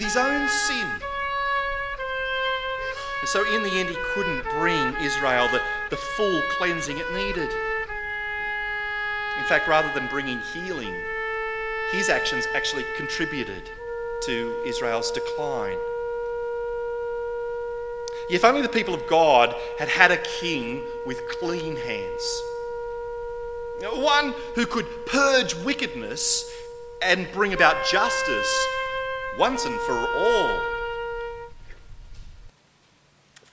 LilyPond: \new Staff \with { instrumentName = "oboe" } { \time 4/4 \tempo 4 = 61 gis'4 cis''4 c''4 cis''4 | b'8 a'8 gis'4 cis''4 b'8 a'8 | gis'2. a'4~ | a'2 ais'2~ |
ais'1~ | ais'1~ | ais'1 | c''2 ais'2 | }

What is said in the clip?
his own sin. And so, in the end, he couldn't bring Israel the, the full cleansing it needed. In fact, rather than bringing healing, his actions actually contributed to Israel's decline. If only the people of God had had a king with clean hands, one who could purge wickedness and bring about justice once and for all. Of